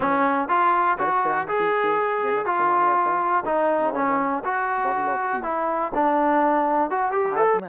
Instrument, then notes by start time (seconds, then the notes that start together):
trombone
0.00 C#4
0.48 F4
0.98 F#4
1.48 G#4
2.45 F4
3.45 D#4
3.94 C#4
4.44 F#4
5.43 E4
5.94 D4
6.90 F#4
7.11 G4
7.36 A4